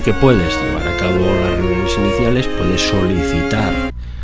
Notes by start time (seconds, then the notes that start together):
0.00 A#3 C#4 C#5 F#5
0.40 D#4
0.78 A3 F4 C5 F5
1.21 D#5
1.57 A#3 A#4 C#5
2.35 C4 D#4 G#4 D#5
3.12 C#4 F5
3.53 C4